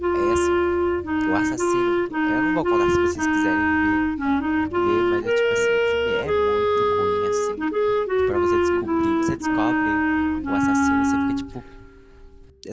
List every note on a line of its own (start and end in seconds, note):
0.00 1.03 F4
1.03 1.55 D#4
1.56 2.08 F4
2.10 2.62 D#4
2.62 3.14 F4
3.15 4.17 D#4
4.17 4.40 C#4
4.40 4.66 D#4
4.71 5.23 F4
5.24 6.25 A#4
6.25 7.55 G#4
7.57 7.70 D#4
7.71 8.06 G#4
8.06 8.31 F#4
8.31 8.83 F4
8.84 9.36 E4
9.40 10.41 D#4
10.41 11.46 C#4